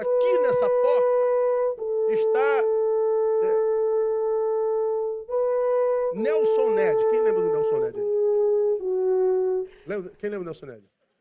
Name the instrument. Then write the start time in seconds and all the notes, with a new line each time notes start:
horn
0.00 B4
1.78 A4
5.28 B4
6.16 A4
7.93 G#4
8.79 F#4